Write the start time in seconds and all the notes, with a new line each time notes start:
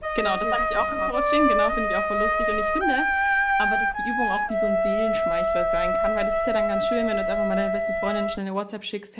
0.01 D#5
1.12 D5
1.68 D#5
2.80 G5
3.93 G#5
4.48 E5